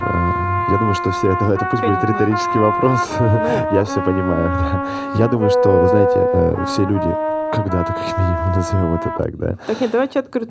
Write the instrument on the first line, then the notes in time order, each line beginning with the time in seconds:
trombone
0.00 F4
1.55 F#4
2.30 F4
3.08 D#4
3.85 C#4
5.38 B3
6.56 C#4
6.93 D#4
7.67 E4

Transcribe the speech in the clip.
А, Я думаю, что все это, это пусть будет риторический вопрос. Ну. Я все понимаю. да. Я думаю, что, вы знаете, э, все люди когда-то, как минимум, назовем это так, да, Так нет, давайте открыть.